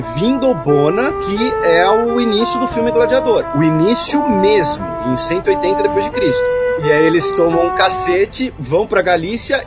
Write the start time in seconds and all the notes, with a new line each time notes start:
0.00 E4
0.67 G4
1.35 A4
2.07 G4
2.39 F4
2.71 D#4
3.40 E4
4.10 D4
4.78 E4
5.45 D4
6.12 B4
6.81 A4
7.20 G4
7.51 F#4